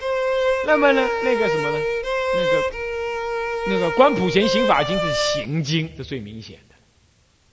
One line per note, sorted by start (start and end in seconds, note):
0.00 0.66 C5
0.66 2.02 A#4
2.02 2.71 C5
2.71 4.39 A#4
4.39 4.73 C5
4.74 5.42 D5